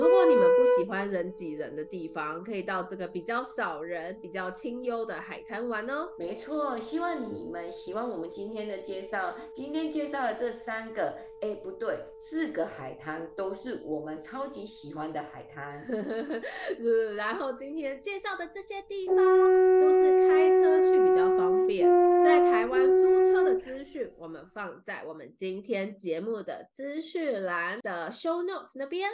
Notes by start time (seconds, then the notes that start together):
0.00 B4
0.87 A4
19.07 F#4
21.78 F4
22.71 F#4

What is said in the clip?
如果你们不喜欢人挤人的地方，可以到这个比较少人、比较清幽的海滩玩哦。没错，希望你们喜欢我们今天的介绍。今天介绍的这三个，哎，不对，四个海滩都是我们超级喜欢的海滩。然后今天介绍的这些地方都是开车去比较方便。在台湾租车的资讯，我们放在我们今天节目的资讯栏的 show notes 那边。